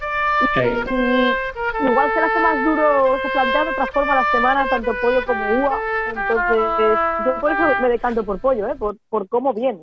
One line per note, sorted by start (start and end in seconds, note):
0.00 0.63 D5
0.63 0.85 A#4
0.86 1.52 C5
1.55 1.73 A#4
1.73 3.03 A4
3.03 3.91 C5
3.93 4.57 D5
4.57 4.79 C5
4.83 5.26 B4
5.26 5.69 G4
5.69 6.13 A4
6.15 6.34 G4
6.34 6.55 F4
6.55 7.43 E4
7.46 7.90 G4